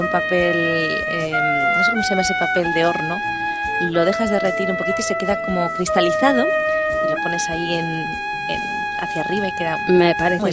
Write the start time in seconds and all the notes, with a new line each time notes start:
0.00 D#5
1.31 F5
1.95 F#5
2.62 G#5
3.93 E5
5.86 D#5
7.15 G#5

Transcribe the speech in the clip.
un papel, eh, no sé cómo se llama ese papel de horno, lo dejas derretir un poquito y se queda como cristalizado y lo pones ahí en, en- hacia arriba y queda Me parece Muy